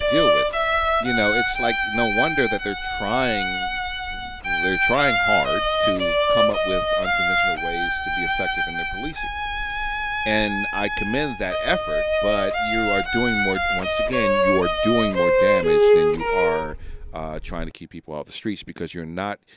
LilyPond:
\new Staff \with { instrumentName = "violin" } { \time 4/4 \tempo 4 = 115 d''4 e''4 fis''4 g''4~ | g''4 fis''2.~ | fis''8 g''4 f''4 dis''4 d''8~ | d''8 dis''4 f''4 g''4.~ |
g''4. gis''2~ gis''8~ | gis''2 dis''2 | f''4 fis''4 f''8 dis''8 cis''4 | dis''4 c''4 gis'4 ais'4 | }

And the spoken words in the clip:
deal with. You know, it's like no wonder that they're trying. They're trying hard to come up with unconventional ways to be effective in their policing. And I commend that effort, but you are doing more. Once again, you are doing more damage than you are uh, trying to keep people off the streets because you're not